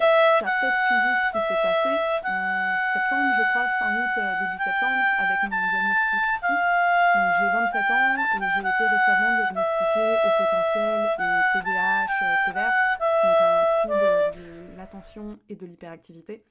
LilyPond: \new Staff \with { instrumentName = "clarinet" } { \time 4/4 \tempo 4 = 134 e''4 fis''2 e''4~ | e''4 fis''2.~ | fis''2~ fis''16 g''4.~ g''16~ | g''16 a''2 f''4.~ f''16~ |
f''4~ f''16 g''4 a''8 g''8 fis''8.~ | fis''4~ fis''16 e''2~ e''8.~ | e''4 fis''4 a''4 g''4 | fis''4 e''2 d''4 | }